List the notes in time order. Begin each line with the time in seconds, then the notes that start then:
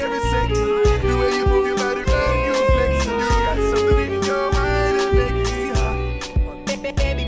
0.00 A#4
0.49 G#4
1.00 G4
2.04 C5
3.06 A#4
3.55 G#4
4.08 G4